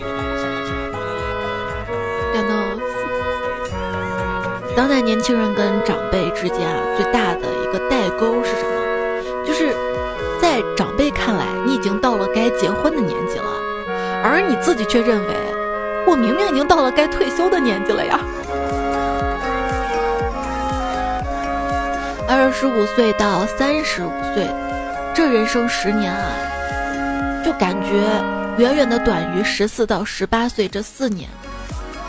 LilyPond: <<
  \new Staff \with { instrumentName = "flute" } { \time 4/4 \tempo 4 = 65 e''2. dis''4 | cis''4 dis''4 e''4 fis''4 | dis''4 e''4 dis''4 cis''4~ | cis''4 dis''4 cis''4 fis''4 |
dis''2 cis''2 | f''4 g''4 gis''8 fis''8 f''4 | dis''2 f''2~ | f''2 dis''2 | }
  \new Staff \with { instrumentName = "oboe" } { \time 4/4 cis''4 b'4 cis''4 b'4 | ais'4 b'2 cis''4 | b'4 cis''4 b'2 | ais'4 b'4 cis''2~ |
cis''4 c''4 gis'2 | cis''2 dis''4 cis''4 | c''2 cis''8 c''8 cis''4 | gis'2 ais'4 gis'4 | }
  \new Staff \with { instrumentName = "clarinet" } { \time 4/4 gis'2 fis'2~ | fis'2 gis'4 fis'4~ | fis'2. gis'4 | fis'2~ fis'8 gis'8 ais'4 |
gis'4. fis'8 f'2 | gis'4 ais'4 gis'2~ | gis'1 | cis'2. c'4 | }
  \new Staff \with { instrumentName = "bassoon" } { \time 4/4 cis'4 gis4 ais4 b4 | fis4 b4 ais8 gis8 ais4 | b4 ais4 b4 e4 | fis4 b4 ais8 gis8 fis4 |
gis2 cis2 | cis'4 c'8 ais8 c'4 cis'4 | gis2 cis'4 cis4 | cis'2 g4 gis4 | }
>>